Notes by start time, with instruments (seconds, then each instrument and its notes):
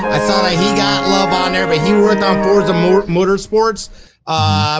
0.00 cello G#3, trombone D#4, flute C5, trumpet G#5
0.27 trumpet F#5
0.51 cello C#3, trombone C#4, flute G#4, trumpet F5
1.02 cello C#4
1.30 cello C4
1.54 cello A#3, flute A#4
1.79 cello G#3
2.02 cello G3, trombone D#4, trumpet D#5
2.40 trumpet C#5
2.55 cello G#3, flute G#4, trumpet B4